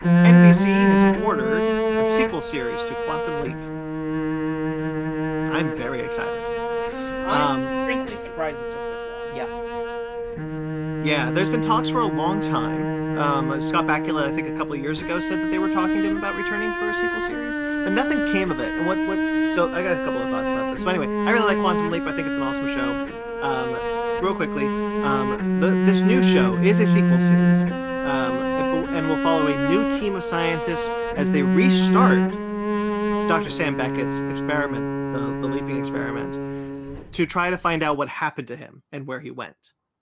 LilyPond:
\new Staff \with { instrumentName = "cello" } { \time 4/4 \tempo 4 = 52 f8 g8 a4 ais4 dis4~ | dis4 ais4 c'4 ais4~ | ais4 dis2.~ | dis4 dis'4 f'4 d'4 |
dis'4 c'4 gis4 cis'4 | ais4 gis4 fis4 f4 | c'4 cis'4 ais4 fis4 | gis4 cis2. | }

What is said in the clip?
nbc has ordered a sequel series to quantum leap i'm very excited I'm um frankly surprised it took this long. Yeah. Yeah, there's been talks for a long time. Um, Scott Bakula, I think a couple of years ago, said that they were talking to him about returning for a sequel series, but nothing came of it. And what what? So I got a couple of thoughts about this. So anyway, I really like Quantum Leap. I think it's an awesome show. Um, real quickly, um, the this new show is a sequel series. Um, and will follow a new team of scientists as they restart Dr. Sam Beckett's experiment, the the leaping experiment, to try to find out what happened to him and where he went